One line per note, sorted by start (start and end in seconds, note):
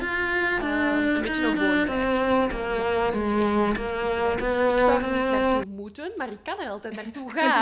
0.00 0.61 F4
0.61 1.23 D4
1.26 1.56 D#4
1.56 1.87 D4
1.87 2.50 C4
2.51 3.12 A#3
3.12 3.75 G#3
3.76 4.38 A#3
4.39 5.00 B3
5.00 5.63 C4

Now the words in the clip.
Ehm, Een beetje een woonwijk. Ehm, Ja. Dus niet echt een toeristische wijk. Ik zou er niet naartoe moeten, maar ik kan er altijd naartoe gaan.